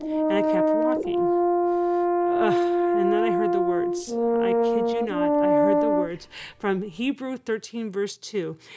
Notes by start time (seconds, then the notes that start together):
0.00 D#4
1.04 F4
4.07 A#3
5.08 D4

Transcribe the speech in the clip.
and I kept walking. Ugh, and then I heard the words. I kid you not, I heard the words from Hebrew 13, verse 2.